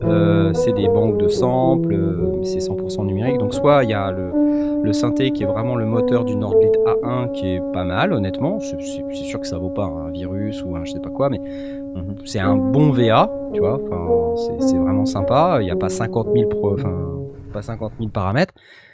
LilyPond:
\new Staff \with { instrumentName = "tuba" } { \time 4/4 \tempo 4 = 111 e4 b8 ais8 gis8 fis8 e4 | fis2 b8 cis'4. | d'2 cis'4 b4 | a4 cis'2.~ |
cis'1~ | cis'2. c'4 | cis'4 gis4 ais4 c'4 | cis'4 fis4 gis4 cis4 | }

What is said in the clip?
euh, c'est des banques de samples. euh, c'est 100% numérique. Donc, soit il y a le, le synthé qui est vraiment le moteur du Nordlead A1 qui est pas mal honnêtement. C'est sûr que ça vaut pas un Virus ou un je sais pas quoi, mais Mmh c'est un bon VA, tu vois? Enfin, c'est vraiment sympa. Il y a pas 50 000 pro enfin, pas 50 000 paramètres.